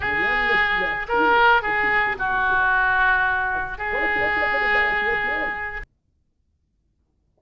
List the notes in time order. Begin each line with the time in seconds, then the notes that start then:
0.00 G#4
1.08 A#4
1.62 G#4
2.19 F#4
3.78 G#4